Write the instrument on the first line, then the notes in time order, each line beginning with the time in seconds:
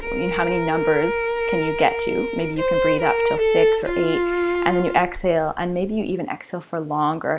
violin
0.00 A#4
2.56 C5
2.99 A#4
3.38 A4
3.86 F4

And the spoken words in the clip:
you know how many numbers can you get to. Maybe you can breathe up till 6 or 8 and then you exhale and maybe you even exhale for longer.